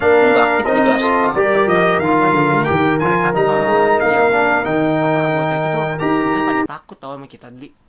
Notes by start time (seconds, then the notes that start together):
0.00 A#3 D4 A#4 F5
0.65 C4 D#4 D#5
1.00 F4 A4
1.34 G3 G4 A#4 D5
1.66 F3 D#5
1.98 D#3 F4 F5
2.32 D3
2.64 D#3 G4 G5
2.99 F3 F4 G#5
3.34 G3 D#4 A#5
3.66 G#3
4.00 A#3 F5
4.32 D4
4.63 D#3 D#4 G5
5.98 D#4 G4 A#5